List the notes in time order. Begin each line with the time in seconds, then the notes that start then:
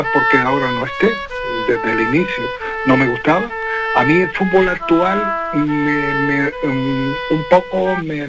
0.02 A4
0.45 B4
0.85 C#5
1.29 B4
1.73 A4
2.16 B4
2.59 A4
3.25 G#4
3.49 A4
4.34 G#4
4.79 E4
5.67 A4
6.51 B4
7.84 G4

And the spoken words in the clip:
es porque ahora no esté, desde el inicio no me gustaba, a mí el fútbol actual me, um, un poco me,